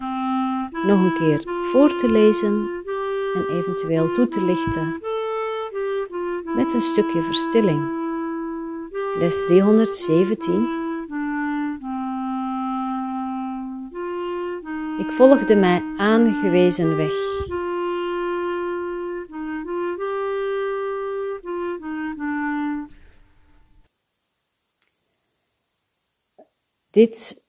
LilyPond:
\new Staff \with { instrumentName = "clarinet" } { \time 4/4 \tempo 4 = 84 c'4 e'4 f'2 | g'4. f'8 e'4 a'4 | g'8 f'8 e'2.~ | e'8 g'4. f'8 e'4 d'8~ |
d'8 c'2. f'8~ | f'8 dis'2 d'4 g'8~ | g'8 f'2~ f'8 dis'8 f'8 | g'2 f'8 dis'8 d'4 | }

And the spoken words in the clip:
nog een keer voor te lezen en eventueel toe te lichten met een stukje verstilling. Les 317. Ik volgde mij aangewezen weg. Dit